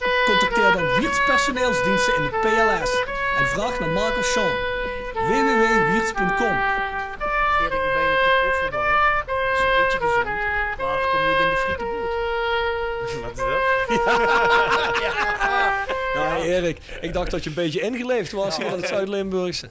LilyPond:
\new Staff \with { instrumentName = "oboe" } { \time 4/4 \tempo 4 = 117 b'4 ais'8 b'8 cis''4 b'4~ | b'8 a'4 b'8 cis''4 b'4~ | b'2 a'2 | g'2 d''4 c''4~ |
c''4 d''4 c''4. ais'8 | gis'4 c''2 ais'4~ | ais'2 c''4 ais'4~ | ais'4. gis'8 g'4 c''4 | }